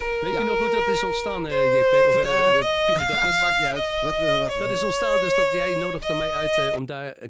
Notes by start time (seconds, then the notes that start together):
0.00 A#4
1.50 C5
2.25 C#5
2.61 D#5
2.98 F5
3.75 D#5
4.49 C#5
6.01 D#5